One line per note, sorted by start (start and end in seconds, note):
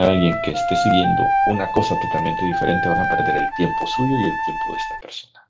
0.00 0.50 E5
0.53 1.02 F5
1.02 1.52 G5
1.52 2.51 A5
2.51 3.50 G5
3.50 4.99 A5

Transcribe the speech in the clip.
a alguien que esté siguiendo una cosa totalmente diferente, van a perder el tiempo suyo y el tiempo de esta persona.